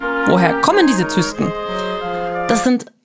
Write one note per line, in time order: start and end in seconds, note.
0.00 0.66 A#3
0.00 0.65 C#4
0.00 0.33 F4
0.00 0.66 A#4
0.35 0.69 G4
0.66 1.66 G#3
0.66 1.32 D#4
0.66 1.00 G#4
0.66 0.99 C5
0.99 1.33 A#4
0.99 1.32 C#5
1.32 2.65 G#4
1.32 2.33 C5
1.32 2.00 D#5
1.67 2.00 F#3
2.00 2.66 F3
2.00 2.66 F5
2.33 2.66 D5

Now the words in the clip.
woher kommen diese Zysten? Das sind